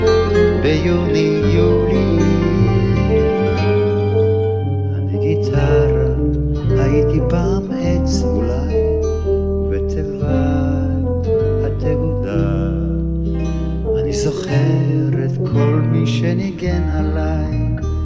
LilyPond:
\new Staff \with { instrumentName = "tuba" } { \time 4/4 \tempo 4 = 117 a8 gis8 fis4 gis4 a4 | e4 a,4 a4 gis4 | a4 cis4 gis4 a4 | d4 g8 a8 b8 g8 c'4 |
b4 a4 g2 | c'4. b8 a4 b4 | e2. a8 gis8 | fis8 e8 dis8 f8 fis4 cis4 | }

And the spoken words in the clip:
ביוני-יולי. גיטרה, הייתי פעם עץ אולי, ובתיבת התהודה. אני זוכר את כל מי שניגן עליי,